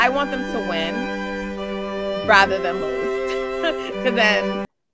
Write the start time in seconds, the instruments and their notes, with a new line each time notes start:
0.00 cello G3, viola D4, violin B4 G5
1.56 viola G4, violin D5
2.35 cello C4, violin C5 E5
3.90 cello G3, violin B4 D5